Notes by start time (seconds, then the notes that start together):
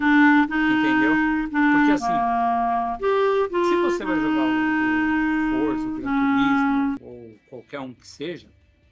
0.00 D4
0.48 D#4
1.51 D4
1.99 A#3
2.99 G4
3.50 F4
4.02 D#4
6.01 C#4